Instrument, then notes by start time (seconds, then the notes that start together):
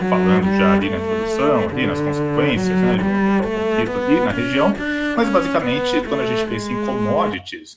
cello
0.00 F#3
0.43 G3
0.82 A3
1.71 D3
2.55 F#3
3.01 G3
3.43 A3
3.87 B3
4.30 C#4
4.78 D4
5.18 C#4
5.60 B3
6.06 A3
6.48 G#3